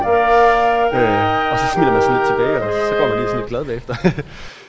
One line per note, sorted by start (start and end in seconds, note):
0.00 0.90 A#3
0.00 0.86 D5
0.00 0.88 F5
0.07 1.74 A#4
0.88 1.74 D#4
0.88 1.76 D#5
0.88 2.38 G5
1.74 2.60 D#3
1.74 2.60 G4
1.74 2.60 A#4
2.39 3.46 D#5
2.60 3.45 G#3
2.60 3.49 G#4
2.60 3.46 C5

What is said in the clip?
Eller? Øh, og så smiler man sådan lidt tilbage, og så går man lige sådan lidt glad bagefter.